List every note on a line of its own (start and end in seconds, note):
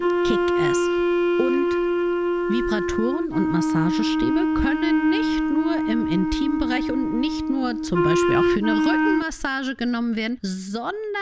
0.00 3.28 F4
3.28 7.89 D#4
7.92 8.58 F4
8.59 9.22 D#4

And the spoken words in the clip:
Kick ist. Und Vibratoren und Massagestäbe können nicht nur im Intimbereich und nicht nur zum Beispiel auch für eine Rückenmassage genommen werden, sondern